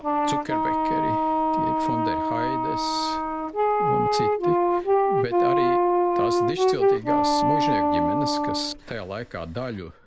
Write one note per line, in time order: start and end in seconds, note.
0.00 0.44 D4
0.45 3.51 D#4
3.52 4.38 G#4
4.38 4.82 F4
4.82 5.26 G4
5.26 6.54 F4
6.54 6.76 F#4
6.76 6.98 G4
7.02 8.77 D4